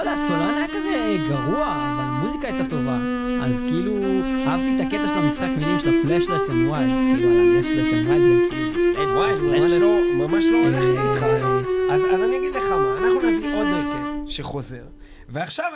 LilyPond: \new Staff \with { instrumentName = "viola" } { \time 4/4 \tempo 4 = 134 d'4. dis'4. d'4~ | d'4. c'8 b2~ | b4 c'2 d'4 | c'8 d'8 e'8 f'8 g'8 e'8 c'4 |
f'4 dis'4 f'4 dis'8 f'8 | g'4 f'2 e'4 | fis'8 gis'8 a'8 g'8 fis'2 | g'4 fis'8 e'8 d'2 | }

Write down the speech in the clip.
יודע, סולן היה כזה גרוע, אבל המוזיקה הייתה טובה. אז כאילו, אהבתי את הקטע של המשחק מילים של ה Fleshless and Wild, כאילו על ה Restless and Wild, והם כאילו Defleshed, וואי, אני ממש לא, ממש לא הולך לי איתך אה, היום. אז, אז אני אגיד לך מה, אנחנו נביא עוד הרכב שחוזר, ועכשיו